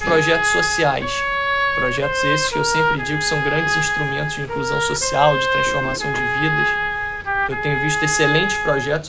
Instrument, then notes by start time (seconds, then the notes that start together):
oboe
0.00 G#4
1.00 C#5
2.00 C5
2.51 A#4
2.97 G#4
4.49 A#4
5.00 C5
5.99 G#4
7.24 G4
7.50 G#4